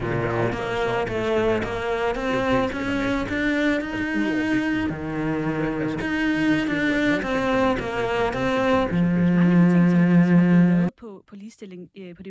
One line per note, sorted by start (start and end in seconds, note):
0.01 0.52 A#2
0.52 1.07 A#3
1.08 1.62 A3
1.63 2.15 A#3
2.15 2.69 C4
2.72 3.26 C#4
3.29 3.81 D4
3.81 4.89 D#4
4.89 5.99 D#3
6.00 6.67 D#4
6.67 7.21 D4
7.22 7.77 C4
7.79 8.33 A#3
8.33 8.87 C4
8.90 10.89 F3